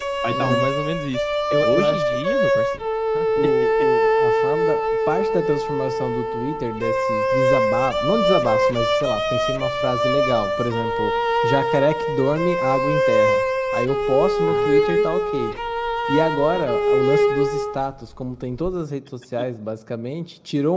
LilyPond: \new Staff \with { instrumentName = "violin" } { \time 4/4 \tempo 4 = 108 cis''2 d''2 | cis''4 a'2.~ | a'1~ | a'16 c''2 d''4 c''8 d''16~ |
d''16 dis''4 d''2 ais'8.~ | ais'2~ ais'16 c''4.~ c''16~ | c''4 gis'2. | ais'2 gis'2 | }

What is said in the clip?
Aí tá Era um. mais ou menos isso. Eu- eu Hoje em acho que- dia, meu parceiro. O, o- a forma da parte da transformação do Twitter desse desabafo, não desabafo, mas sei lá, pensei numa frase legal, por exemplo, jacaré que dorme, água em terra. Aí eu posto no Caralho. Twitter tá OK. E agora o lance dos status, como tem em todas as redes sociais, basicamente, tirou